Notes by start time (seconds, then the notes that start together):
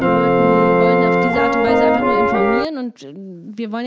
0.00 F3 C4 A4 F5
1.32 A#3 C#4 A#4
1.66 C4 D#4
1.97 C#4 F4 G#4
2.32 G4 A#4